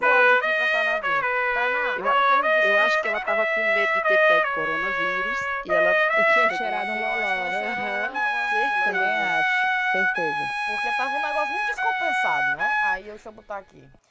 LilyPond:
\new Staff \with { instrumentName = "trumpet" } { \time 4/4 \tempo 4 = 148 b'4 dis''4. cis''8 b'4~ | b'4 cis''4 dis''4. e''16 fis''16 | e''2 dis''4 cis''4~ | cis''2 dis''4 e''4 |
fis''1 | gis''2 fis''2~ | fis''4 gis''2.~ | gis''4 fis''2 gis''4 | }